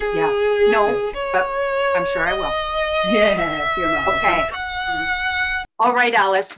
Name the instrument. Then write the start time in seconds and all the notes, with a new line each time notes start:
violin
0.00 G#4
1.14 C#5
2.26 D#5
3.38 E5
4.53 F#5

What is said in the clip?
Yeah. No, yeah. but I'm sure I will. Yeah, fear model. Okay. Mm-hmm. All right, Alice.